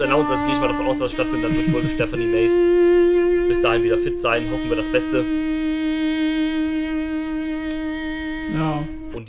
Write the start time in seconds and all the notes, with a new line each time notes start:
0.02 D4
1.12 D#4
2.14 F4
4.31 D#4